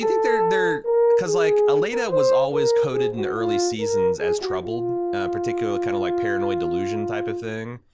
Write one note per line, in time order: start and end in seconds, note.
0.00 0.83 A4
0.84 1.25 A#4
1.25 1.88 G#4
1.91 2.09 A#4
2.09 2.51 C5
2.51 2.91 A#4
2.91 3.12 G#4
3.17 3.35 F#4
3.35 3.76 F4
3.79 4.18 A#4
4.18 4.39 G#4
4.41 4.62 F#4
4.63 7.57 F4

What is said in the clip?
you think they're they're because like Aleida was always coded in the early seasons as troubled, uh, particularly kind of like paranoid delusion type of thing.